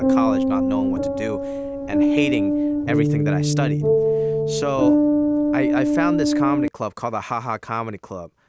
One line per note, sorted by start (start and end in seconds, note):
0.00 0.95 C4
0.95 1.90 C#4
1.90 2.86 D4
2.86 3.81 D3
3.81 4.76 A3
4.77 6.68 D4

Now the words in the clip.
of college, not knowing what to do, and hating everything that I studied. So I, I found this comedy club called the Haha Comedy Club